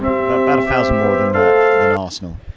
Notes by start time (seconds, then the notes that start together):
0.00 C4 G4 E5
0.65 G4 C5
1.01 B3
1.33 A3 A4 F5